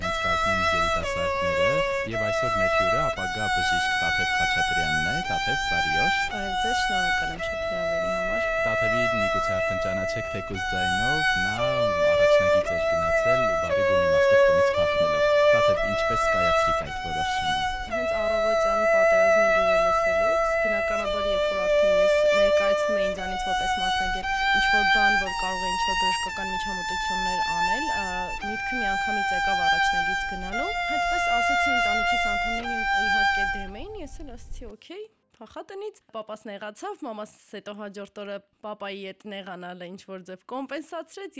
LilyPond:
\new Staff \with { instrumentName = "violin" } { \time 4/4 \tempo 4 = 57 e''4 cis''4 e''4 fis''4~ | fis''4 g''4 fis''4 e''4~ | e''2 fis''4 d''4 | e''4 cis''4 d''4 e''4 |
fis''4 e''2. | d''2 fis''4 g''4 | ais''4 a''2 g''4~ | g''4 f''2 g''4 | }